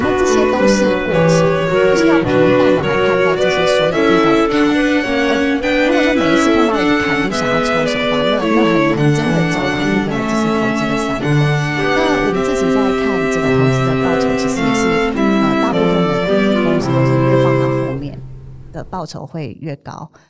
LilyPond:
<<
  \new Staff \with { instrumentName = "violin" } { \time 4/4 \tempo 4 = 107 b'2 cis''2 | b'4 cis''4 d''4 e''4 | fis''2 g''8 fis''8 e''4 | fis''4 e''4 d''4 cis''4 |
fis''2 e''2 | fis''2 e''2~ | e''2 f''4 e''4 | d''2 c''2 | }
  \new Staff \with { instrumentName = "clarinet" } { \time 4/4 fis'4 b'2 ais'4 | fis'4 ais'4 b'4 a'4~ | a'8 b'8 cis''4 b'4. a'8~ | a'4 b'2 a'4~ |
a'1~ | a'4 g'2.~ | g'2 a'4 e'4 | a'4 g'8 f'8 e'2 | }
  \new Staff \with { instrumentName = "viola" } { \time 4/4 d'2 g'4 fis'8 e'8 | d'4 fis'2 e'4 | d'4 cis'4 d'4 e'4 | d'8 cis'8 b2 e'4 |
d'2 cis'2 | d'2 c'2~ | c'1~ | c'4 b4 g2 | }
  \new Staff \with { instrumentName = "double bass" } { \time 4/4 b8 a8 g8 fis8 e4 fis4 | b,4 fis4 b4 cis'4 | d'4 ais4 b4 cis'4 | d'4 gis2 a4 |
d8 e8 fis8 g8 a2 | d4 b4 c'2 | c4 b4 a4 g4 | f4 g4 c2 | }
>>